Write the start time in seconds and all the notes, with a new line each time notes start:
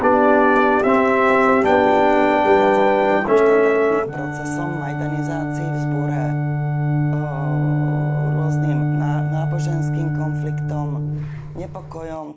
0.00 B3 D4 G4 D5
0.83 C4 E5
1.62 B3 D4 G5
2.43 G3 B4
3.23 A3 C#4 A4 E5
4.05 D3 D4 F#5